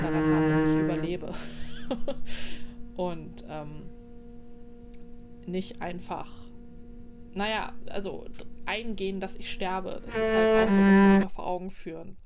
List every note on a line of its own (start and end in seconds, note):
0.00 1.06 D#3
1.06 10.14 A#3
10.14 10.67 A3
10.67 11.21 G3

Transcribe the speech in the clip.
daran haben, dass ich überlebe. und ähm, nicht einfach, naja, also eingehen, dass ich sterbe. Das ist halt auch so, muss man sich mal vor Augen führen.